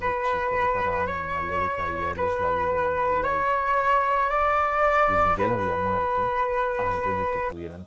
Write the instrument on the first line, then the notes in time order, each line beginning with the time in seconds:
flute
0.00 B4
1.07 C#5
2.16 B4
3.23 C#5
4.29 D5
5.37 B4